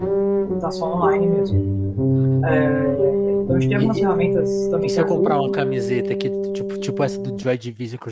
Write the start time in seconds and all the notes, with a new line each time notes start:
0.00 G3
0.48 F#3
1.01 G3
1.49 G2
1.97 C3
2.47 C4
2.96 G3
3.48 C3
3.94 G3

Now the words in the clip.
tá só online mesmo. Uhum. É, então a gente tem algumas e, ferramentas também. E se eu comprar uma camiseta aqui, tipo, tipo essa do Joy Division, que eu